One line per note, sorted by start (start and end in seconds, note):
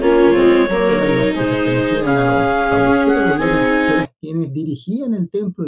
0.00 0.35 A#3
0.00 0.33 C#4
0.00 0.68 F4
0.00 1.35 C#5
0.33 0.68 G#3
0.33 0.67 C4
0.68 1.35 F#3
0.68 1.01 A#3
0.68 1.34 A#4
1.01 2.03 D#4
1.34 2.02 G#3
1.34 4.03 G#4
1.34 2.03 C5
2.03 2.70 C#3
2.03 3.38 C#4
2.03 3.06 F5
2.70 3.38 C#4
3.07 3.37 F#5
3.37 4.05 C4
3.37 4.05 D#4
3.37 4.05 G#5